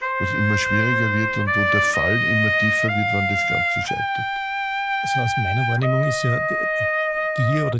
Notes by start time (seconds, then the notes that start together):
0.01 C5
1.46 D5
1.93 D#5
2.88 F5
3.87 G5
5.81 D#5